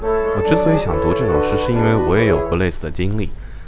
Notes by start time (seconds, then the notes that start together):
0.00 A3 E4 A4 C#5
0.21 G#3
0.42 F#3 D4 D5
0.65 G#4
0.84 E3 E4 A4 C#5
1.27 D3 F#4 B4
1.69 B2 D4 G#4
1.95 F#4
2.13 E3 E4 G#4 C#5